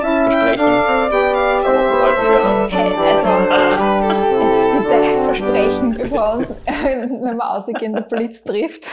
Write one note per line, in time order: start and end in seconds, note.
0.00 0.55 C#4
0.00 0.54 E4
0.00 0.56 E5
0.00 0.27 A5
0.31 0.56 G5
0.56 0.83 D4
0.56 1.08 A4
0.56 1.64 D5
0.56 1.10 F5
0.86 1.10 C4
1.08 1.64 B3
1.08 2.15 G4
1.08 1.34 G5
1.34 1.60 F5
1.62 1.89 C4
1.62 2.40 C5
1.62 2.69 E5
1.89 2.16 B3
2.15 2.42 A3
2.15 2.68 A4
2.40 2.68 G3
2.40 2.67 B4
2.68 2.96 F#3
2.68 4.29 D4
2.68 2.96 A4
2.68 3.23 D5
2.96 3.23 E3
2.96 3.22 G4
3.23 3.50 F#3
3.23 3.50 A4
3.23 3.77 C5
3.50 3.77 D3
3.50 3.75 F#4
3.75 4.27 G3
3.75 4.82 G4
3.75 4.01 B4
4.01 5.35 A4
4.27 4.81 C3
4.27 4.84 E4
4.82 5.35 D3
4.82 5.11 D4
4.82 5.39 F#4
5.12 5.39 C4
5.35 5.88 G2
5.35 5.92 B3
5.35 5.94 D4
5.35 5.93 G4